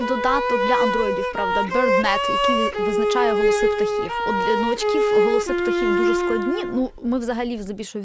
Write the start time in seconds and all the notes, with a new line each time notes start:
0.00 B4
1.33 A#4
1.70 C5
2.03 C#5
2.73 G#4
4.08 A#4
4.79 G#4
5.46 F4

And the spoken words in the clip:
додаток для андроїдів, правда, BirdNet, який визначає голоси птахів. От для новачків голоси птахів дуже складні. Ну, ми взагалі здебільшого